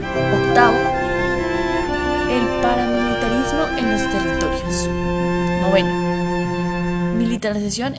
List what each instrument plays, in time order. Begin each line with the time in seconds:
0.00 cello E4, viola G4, violin C5 G5
0.93 cello F4, viola F4, violin A5
1.38 cello E4
1.86 cello D4, violin D5
2.31 cello C4
2.77 cello A#3, violin G5
3.67 cello C4, viola E4, violin C5
4.61 cello F3, viola F4, violin A5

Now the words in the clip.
Octavo, el paramilitarismo en los territorios. Noveno, militarización